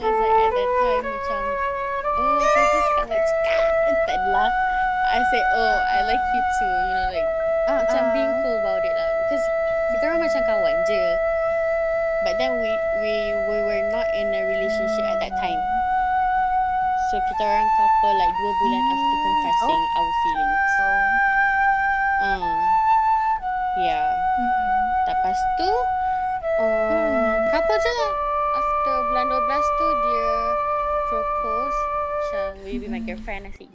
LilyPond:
\new Staff \with { instrumentName = "flute" } { \time 4/4 \tempo 4 = 59 a'8 b'8 cis''4 d''4 e''4 | fis''2. e''4~ | e''1~ | e''2. fis''4~ |
fis''4 a''4 ais''2 | g''2 a''4 fis''4~ | fis''2 e''4. d''8~ | d''1 | }